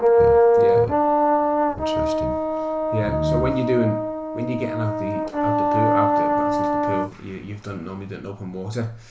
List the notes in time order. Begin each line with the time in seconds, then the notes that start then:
0.00 A#3
0.88 D4
1.77 D#4
5.32 D4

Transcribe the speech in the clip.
Yeah, Yeah. Interesting. Yeah. So when you're doing when you're getting out the out the pool out the it's not the pool you you've done normally done open water.